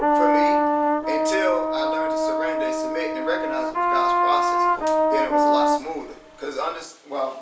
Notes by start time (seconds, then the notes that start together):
0.00 D4
1.02 D#4
3.74 F4
4.80 D#4
5.29 D4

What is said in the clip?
for me until I learned to surrender and submit and recognize it was God's process. Then it was a lot smoother. Because, well,